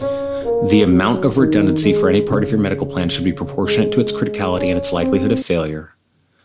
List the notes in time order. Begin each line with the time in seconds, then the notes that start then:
0.00 C#4
0.44 A#3
0.89 F#3
1.37 D#3
1.82 G#3
2.29 C#3
3.63 G#3
4.56 C#4
5.00 C4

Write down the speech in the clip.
The amount of redundancy for any part of your medical plan should be proportionate to its criticality and its likelihood of failure.